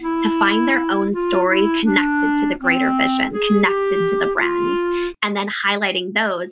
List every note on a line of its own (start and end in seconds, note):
0.00 1.10 E4
1.11 1.46 F4
1.46 1.83 E4
1.83 2.56 D4
2.59 3.31 C4
3.31 3.64 G#4
3.64 4.37 G4
4.38 5.11 F4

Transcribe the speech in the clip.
to find their own story connected to the greater vision, connected to the brand, and then highlighting those.